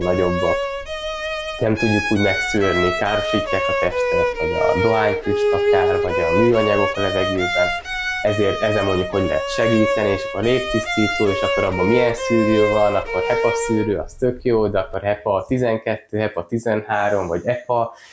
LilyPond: \new Staff \with { instrumentName = "violin" } { \time 4/4 \tempo 4 = 138 cis''2 dis''2 | gis''4 fis''4 e''4 dis''4 | cis''4 b'4 ais'2 | gis'2 b'4 cis''4 |
dis''4 f''4 fis''4 dis''4~ | dis''4 cis''2. | dis''4 f''4 cis''4 ais'4 | c''2 ais'2 | }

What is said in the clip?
nagyobbak. Nem tudjuk úgy megszűrni, károsítják a testet, vagy a dohányfüst akár, vagy a műanyagok a levegőben, ezért ezen mondjuk, hogy lehet segíteni, és akkor légtisztító, és akkor abban milyen szűrő van, akkor HEPA szűrő, az tök jó, de akkor HEPA 12, HEPA 13, vagy EPA,